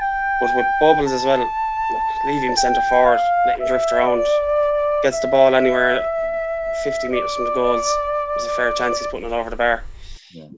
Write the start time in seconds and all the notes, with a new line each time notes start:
0.00 G5
1.04 A5
2.56 G5
3.05 F5
3.59 E5
4.05 D5
5.10 E5
7.11 D5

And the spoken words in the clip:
but with Bubbles as well, look, leave him centre forward, let him drift around, gets the ball anywhere 50 metres from the goals. There's a fair chance he's putting it over the bar. Yeah.